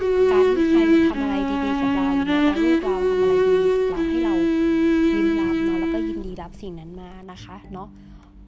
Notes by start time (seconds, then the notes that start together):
0.00 F#4
0.56 E4
1.13 C#4
2.26 D4
2.55 E4
2.81 F#4
3.95 E4